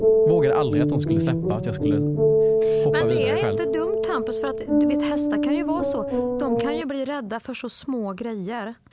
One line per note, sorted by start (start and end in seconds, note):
0.00 0.69 A3
0.69 1.05 D3
1.05 1.41 E3
1.43 1.79 F#3
1.79 2.16 D3
2.16 4.67 A3
4.67 5.76 D4
5.77 6.10 C#4
6.10 6.45 B3
6.45 6.81 A#3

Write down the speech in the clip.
Vågade aldrig att hon skulle släppa, att jag skulle hoppa Men det vidare är själv. inte dumt Hampus, för att vet, hästar kan ju vara så. De kan ju bli rädda för så små grejer.